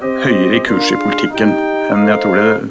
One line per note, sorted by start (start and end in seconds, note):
0.00 0.66 C4
0.00 0.65 G4
0.00 0.66 C5
0.00 0.66 D#5
0.66 1.31 D4
0.66 1.29 F4
0.66 0.96 A#4
0.66 1.33 F5
0.96 1.29 G#4
1.29 2.59 D#4
1.29 2.00 D#4
1.29 1.95 G4
1.29 1.93 G5
1.93 2.61 C5
1.93 2.59 F5
2.00 2.61 A3